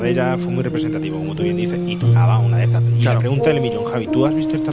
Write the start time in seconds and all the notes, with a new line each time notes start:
0.00 F3
0.68 D#3
1.38 F3
2.00 A#2
3.37 A#3
4.07 D#4